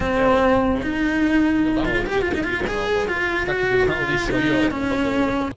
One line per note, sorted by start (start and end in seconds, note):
0.00 0.81 C4
0.82 1.84 D#4
1.85 2.05 F4
2.06 2.22 G4
2.22 2.32 F4
2.33 2.44 D#4
2.44 2.64 F4
2.67 3.07 G#4
3.07 3.47 F4
3.47 3.87 F#4
3.88 4.29 F4
4.31 4.71 D#4
4.71 5.52 C#4